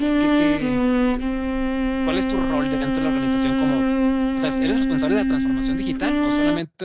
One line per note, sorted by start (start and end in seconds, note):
0.00 0.60 D4
0.60 1.20 B3
1.20 6.00 C4
6.00 6.59 D4